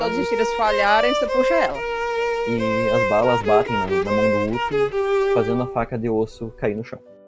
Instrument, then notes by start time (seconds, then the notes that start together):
violin
0.00 A#4
0.65 C5
0.86 D5
1.27 C5
1.74 A#4
2.58 C5
3.22 A#4
3.44 G#4
3.66 A#4
3.88 G4
4.05 C5
4.53 A#4
4.71 G#4
4.91 G4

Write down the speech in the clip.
todos os tiros falharem, você puxa ela. E as balas batem na, na mão do Uto, fazendo a faca de osso cair no chão.